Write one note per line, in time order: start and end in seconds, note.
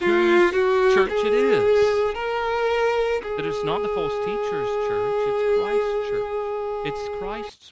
0.00 0.52 F4
0.52 1.06 F#4
1.09 2.14 G#4
2.14 3.21 A#4
3.22 7.50 G#4